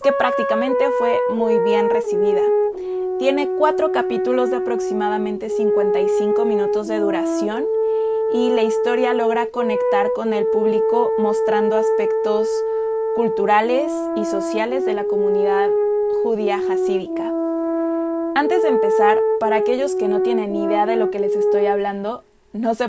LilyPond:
\new Staff \with { instrumentName = "horn" } { \time 4/4 \tempo 4 = 88 cis''4 b'4 ais'4 gis'4 | fis'1 | gis'2 e'4 a'4~ | a'2 b'4 a'4~ |
a'1 | e'4. fis'8 gis'2 | fis'4 e'2 a'4~ | a'8 gis'8 fis'4 e'8 fis'8 gis'4 | }